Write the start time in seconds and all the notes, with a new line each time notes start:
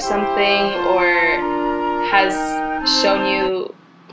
0.00 E4 G4 C5 G5
0.69 F4 A5
1.37 D4 A#4 A#5
2.10 D#4 G5
2.79 C4 C5 A5